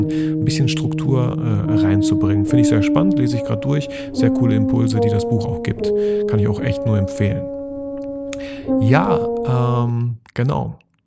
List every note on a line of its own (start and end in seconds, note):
0.00 1.64 D#3
1.64 2.46 D#4
2.48 3.30 D4
3.30 4.12 C#4
4.16 4.94 C4
4.94 5.76 A#3
5.78 6.58 G#3
6.58 8.63 C#4
8.66 9.04 C4
9.04 9.86 A#3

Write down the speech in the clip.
ein bisschen Struktur äh, reinzubringen. Finde ich sehr spannend, lese ich gerade durch. Sehr coole Impulse, die das Buch auch gibt. Kann ich auch echt nur empfehlen. Ja, ähm, genau.